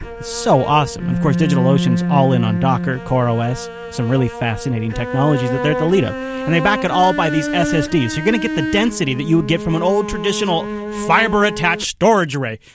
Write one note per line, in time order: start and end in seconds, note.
0.01 0.98 A#3
0.98 2.93 F3
2.93 4.90 A#3
4.92 5.89 B3
5.89 6.88 C4
6.89 7.87 D4
7.87 8.85 D#4
8.87 11.82 G#3